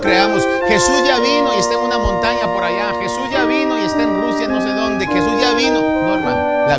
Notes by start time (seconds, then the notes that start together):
0.00 E4 A4 C5 G5
0.32 G4
0.59 F4 A5
1.15 A#3 D5 A#5
3.30 D#4 G4 D#5
3.91 D4
4.46 C4 G#5
5.06 D4 F4 A#4
5.62 D#4 G5
5.92 C5
6.21 B3 D4 D5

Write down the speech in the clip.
creamos, Jesús ya vino y está en una montaña por allá, Jesús ya vino y está en Rusia no sé dónde, Jesús ya vino. No, hermano, la